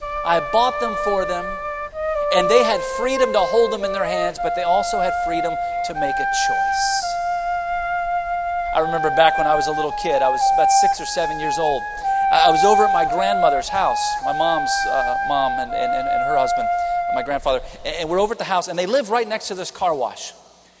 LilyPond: \new Staff \with { instrumentName = "flute" } { \time 4/4 \tempo 4 = 111 d''2.~ d''8 dis''8 | d''4 c''2 d''8 dis''8 | f''2. g''4~ | g''4 f''2.~ |
f''16 g''2 gis''4 g''8.~ | g''16 gis''2 g''4.~ g''16~ | g''16 f''4 gis''4 g''4.~ g''16~ | g''4 f''2. | }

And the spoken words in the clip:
I bought them for them. And they had freedom to hold them in their hands, but they also had freedom to make a choice. I remember back when I was a little kid, I was about six or seven years old. I was over at my grandmother's house, my mom's uh, mom and, and, and her husband, my grandfather. And we're over at the house, and they live right next to this car wash.